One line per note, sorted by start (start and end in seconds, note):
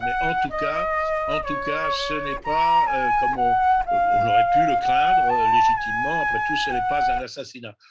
0.00 0.48 F#5
0.49 1.43 D#5
1.43 2.39 C#5
2.44 2.87 A#5
2.87 3.35 G#5
3.35 3.83 F#5
3.85 4.81 F5
4.81 5.29 F#5
5.29 5.76 A5
5.76 6.71 G#5
6.71 7.19 F#5